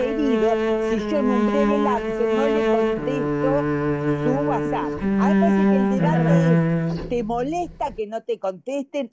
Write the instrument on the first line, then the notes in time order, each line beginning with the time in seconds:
cello
0.00 A3
0.97 G#3
1.97 A3
2.97 D3
5.01 G3
5.97 E3